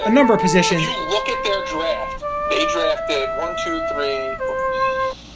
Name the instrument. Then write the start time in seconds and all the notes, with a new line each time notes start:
flute
0.00 A4
0.73 C5
2.21 D5
2.94 E5
4.39 C5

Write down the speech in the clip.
a number of If positions. you look at their draft, they drafted one, two, three, four,